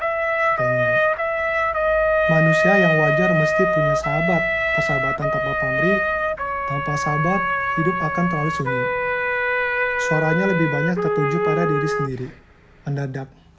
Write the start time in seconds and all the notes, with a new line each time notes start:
0.00 E5
0.57 D#5
1.17 E5
1.74 D#5
4.02 E5
5.21 D#5
6.38 C#5
8.64 B4
10.96 G#4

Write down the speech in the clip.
katanya. Manusia yang wajar mesti punya sahabat, persahabatan tanpa pamrih, tanpa sahabat, hidup akan terlalu sunyi. Suaranya lebih banyak tertuju pada diri sendiri. Mendadak.